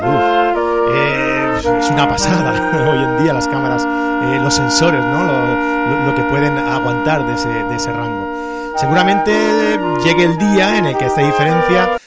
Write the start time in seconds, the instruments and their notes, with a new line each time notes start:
0.00 bassoon A3, clarinet F4, oboe C5, flute F5
0.53 bassoon A#3, oboe A#4, flute D5
1.06 bassoon C4, clarinet D#4, flute D#5
1.35 oboe A4
1.61 bassoon A#3, clarinet D4, oboe A#4, flute F5
1.89 bassoon G#3
2.17 bassoon G3, clarinet D#4, flute G5
2.44 bassoon F3
2.72 bassoon D#3
3.26 bassoon A#3, clarinet D4, flute F5
8.71 bassoon D#4, clarinet D#4, flute G5
9.25 bassoon D4, clarinet F4, flute A#5
9.57 clarinet D#4
9.79 clarinet F4
10.36 bassoon D#4, clarinet D#4, flute G#5
10.65 clarinet F4
10.91 clarinet G4, flute G5
11.17 clarinet G#4, oboe C5
11.44 bassoon B3, clarinet A#4, oboe D5
11.71 flute F5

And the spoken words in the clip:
luz. Eh, es una pasada hoy en día las cámaras, eh, los sensores, ¿no? Lo, que pueden aguantar de ese rango. Seguramente llegue el día en el que esta diferencia